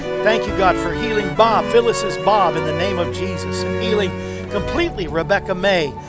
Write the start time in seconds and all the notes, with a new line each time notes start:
0.00 B3 F#4 B4 D5
0.45 C#4 E4 E5
0.67 A4
0.91 D4 F#5
1.16 C#4
1.35 G#3 B3 B4 E5
1.59 D5
1.75 A#3 F#4 C#5
2.23 B3 D5
2.48 A#4
2.67 B2 B4
3.12 F#3 A#4 C#5
4.47 B3 B4 D#5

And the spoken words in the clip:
Thank you, God, for healing Bob, Phyllis's Bob, in the name of Jesus, and healing completely Rebecca May,